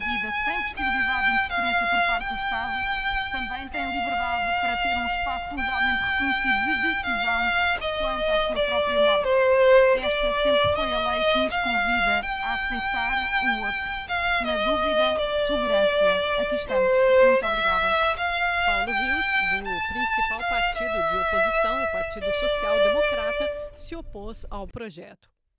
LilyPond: \new Staff \with { instrumentName = "violin" } { \time 4/4 \tempo 4 = 81 gis''4 g''4 f''4 g''4~ | g''4 f''2~ f''8 g''8~ | g''4. f''4 dis''4 d''8~ | d''8 c''4 d''4 dis''4 f''8~ |
f''8 g''2~ g''8 f''8 dis''8~ | dis''8 d''2 c''4 e''8~ | e''8 f''4 g''4 a''4 f''8 | e''2 d''2 | }